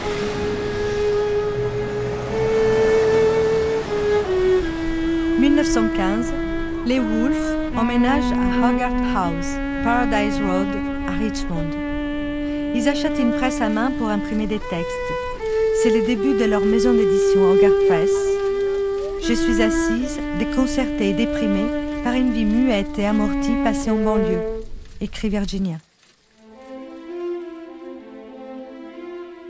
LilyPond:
\new Staff \with { instrumentName = "viola" } { \time 4/4 \tempo 4 = 78 gis'2. a'4~ | a'4 gis'8 fis'8 e'2~ | e'4 dis'4 b2 | cis'2. d'4~ |
d'2. b'4 | a'4 g'2.~ | g'4 e'4 d'2~ | d'2 cis'4 a4 | }